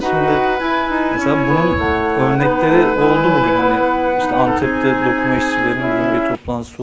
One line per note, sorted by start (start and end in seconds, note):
0.00 0.60 D#4
0.00 0.58 F#4
0.00 1.19 B4
0.00 0.59 F#5
0.58 2.36 E4
0.58 0.89 E4
0.58 1.78 G#5
0.89 1.17 D#4
1.17 1.47 C#4
1.17 2.39 C#5
1.47 1.76 B3
1.78 2.37 A3
1.78 2.97 F#5
2.38 2.68 B3
2.38 2.97 D#4
2.38 4.46 B4
2.68 2.95 A3
2.95 3.25 G#3
2.95 4.16 E4
2.95 3.56 G#5
3.25 3.39 F#3
3.41 3.56 E3
3.56 4.59 B3
3.56 4.60 F#5
4.16 5.79 D#4
4.46 4.61 A4
4.59 5.77 C4
4.59 6.35 G#4
4.59 5.78 G#5
5.77 6.35 C#4
5.77 6.35 E4
5.77 6.35 E5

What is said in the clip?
Şimdi mesela bunun örnekleri oldu bugün hani işte Antep'te dokuma işçilerin bugün Evet. bir toplantısı